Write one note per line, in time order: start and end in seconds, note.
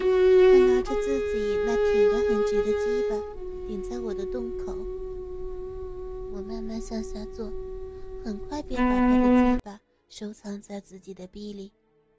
0.00 0.82 F#4
0.86 3.33 G#4
3.33 8.74 F#4
8.75 9.58 B3